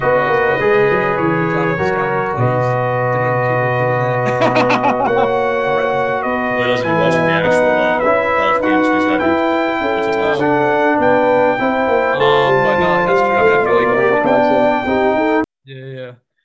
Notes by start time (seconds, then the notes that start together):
0.00 B3 F#4 B4 D#5
0.27 A#3
0.59 G#3 G#4
0.90 F#3
1.17 E3 C#5
1.77 F#3 F#4 A#4
2.36 B2 B4 D#5
4.44 B3
5.06 A#3 C#5 F#5
6.22 B3 B4 D#5
6.82 E3 E4 G#5
7.42 B3 D#4 F#5
7.99 C#4 E4 E5
8.59 D#4 F#4 F#5
9.18 E4 G5
9.80 C#4 A4
10.37 D4 F#5
10.96 B3 B4 G5
11.59 C4 E4 C5
11.87 A#3
12.18 A3 F4 A5
12.46 G3
12.77 F3
13.07 G3 F5
13.38 A3
13.65 A#3 A#4 D5
13.97 G4
14.11 D4
14.22 B3 D5 G5
14.85 C4 D#4 G4
15.14 D#4 A4